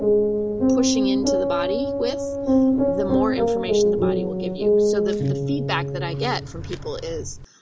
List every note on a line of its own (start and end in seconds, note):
0.00 0.60 G#3
0.60 1.21 C4
1.24 2.46 C#4
2.46 2.77 C4
2.78 3.08 C#4
3.09 3.37 C4
3.37 3.67 A#3
3.67 3.98 G#3
4.00 4.60 F#3
4.60 5.20 G#3
5.20 6.42 C#3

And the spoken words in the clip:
pushing into the body with, the more information the body will give you. So the, the feedback that I get from people is